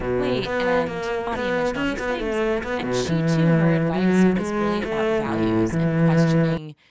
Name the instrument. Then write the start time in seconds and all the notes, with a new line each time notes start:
cello
0.00 B2
0.44 B3
0.87 A#3
1.35 B3
1.75 C#4
1.98 B3
2.19 A3
2.63 B3
2.82 B2
3.08 E3
3.92 F#3
4.38 G#3
4.84 A3
5.26 A2
5.72 E3